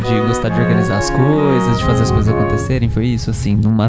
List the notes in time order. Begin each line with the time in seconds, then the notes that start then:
0.00 B3 F#4 D#5
0.44 F3 G#3 G#4 C#5
0.67 F#4
0.87 C#3 C#4 F4
1.34 F#3 A#4 D#5
1.77 G#3 C4 G#4
2.00 F#4
2.23 C#3 G#3 F4 C#5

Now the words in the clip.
De gostar de organizar as coisas, de fazer as coisas acontecerem? Foi isso, assim, numa